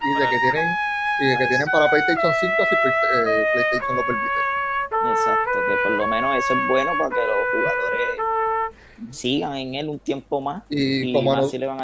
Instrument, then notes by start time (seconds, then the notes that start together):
trumpet
0.00 A#5
0.55 G#5
1.65 F#5
2.16 E5
3.25 D#5
3.80 C#5
4.92 A4
5.46 B4
5.99 C#5
7.10 B4
8.17 A4